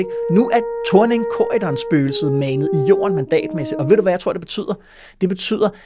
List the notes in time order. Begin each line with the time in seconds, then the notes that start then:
0.00 A#4
2.06 G#4
2.45 G4
3.27 D#4